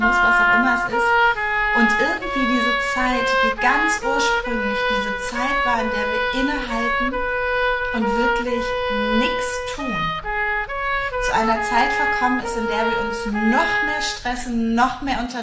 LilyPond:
\new Staff \with { instrumentName = "oboe" } { \time 4/4 \tempo 4 = 135 f'2 ais'4 gis'4~ | gis'4 cis''2 c''4 | gis'4 ais'4 b'2 | cis''4 b'2 cis''4 |
b'2 ais'4 b'4~ | b'2 dis''4 gis'4 | cis''4 b'8 a'8 gis'2 | ais'2 gis'2 | }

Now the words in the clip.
muss, was auch immer es ist. Und irgendwie diese Zeit, die ganz ursprünglich diese Zeit war, in der wir innehalten und wirklich nichts tun, zu einer Zeit verkommen ist, in der wir uns noch mehr stressen, noch mehr unter